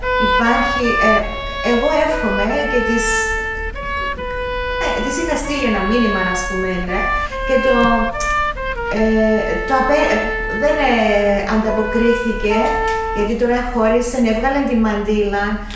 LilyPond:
\new Staff \with { instrumentName = "oboe" } { \time 4/4 \tempo 4 = 144 b'4 cis''4 d''4 cis''4~ | cis''4 b'4 a'2~ | a'4 cis''4 b'2~ | b'4 cis''2.~ |
cis''8 d''4 c''2 d''8~ | d''8 c''8 ais'8 a'2~ a'8~ | a'1 | b'2 a'2 | }